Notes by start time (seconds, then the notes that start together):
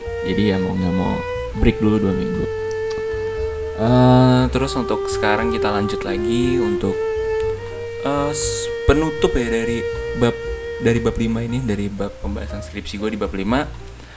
0.00 A#4
0.75 B4
1.53 A4
4.54 G4
6.06 F4
6.83 A4
7.57 A#4